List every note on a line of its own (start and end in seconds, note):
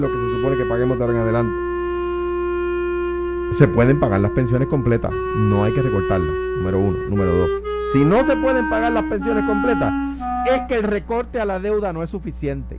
0.00 1.02 F#4
1.02 5.07 F4
5.07 7.11 F#4
7.12 7.61 G4
7.61 8.12 G#4
8.14 9.15 D#4
9.16 10.16 C#4
10.16 10.67 B3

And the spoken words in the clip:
lo que se supone que paguemos de ahora en adelante, se pueden pagar las pensiones completas. No hay que recortarlas. Número uno. Número dos. Si no se pueden pagar las pensiones completas, es que el recorte a la deuda no es suficiente.